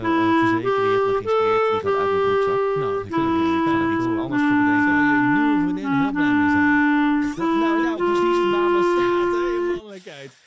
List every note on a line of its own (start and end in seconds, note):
0.02 0.62 E4
0.62 1.23 G4
1.24 1.83 A4
1.83 3.05 G4
3.09 4.28 E4
4.28 5.80 D4
5.80 6.11 C#4
6.12 7.34 D4
7.36 7.96 E4
7.96 9.80 F4